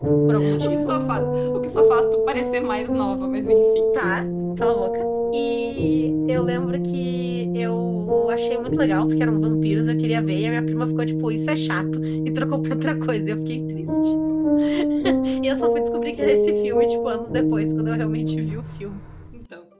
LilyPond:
\new Staff \with { instrumentName = "tuba" } { \time 4/4 \tempo 4 = 104 d4 d'8 c'8 b4 a4 | b4 c'4 a4 f4 | ais2 dis4 f4~ | f2 ais4 dis4~ |
dis1~ | dis1 | dis'4 d'4 c'4 ais4 | gis4 ais4 dis2 | }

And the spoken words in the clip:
por algum motivo. o, que só faz, o que só faz tu parecer mais nova, mas enfim. Tá, cala a boca. E eu lembro que eu achei muito legal, porque eram vampiros, eu queria ver, e a minha prima ficou tipo, isso é chato, e trocou pra outra coisa, e eu fiquei triste. e eu só fui descobrir que era esse filme, tipo, anos depois, quando eu realmente vi o filme. Então.